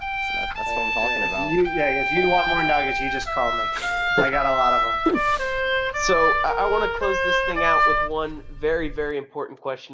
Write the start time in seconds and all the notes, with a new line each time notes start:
0.00 G5
0.55 A5
1.64 G5
3.26 E5
3.81 F5
4.31 E5
5.14 D5
5.39 C5
5.93 D5
6.47 A#4
7.00 C5
7.55 D5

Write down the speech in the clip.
So that, that's what I'm talking Uh, if about. You, yeah, if you want more nuggets, you just call me. I got a lot of them. So I, I want to close this thing out with one very, very important question